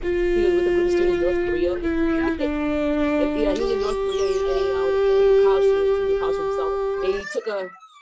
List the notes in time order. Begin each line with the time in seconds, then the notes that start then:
0.02 F4
1.82 E4
2.38 D4
3.58 G4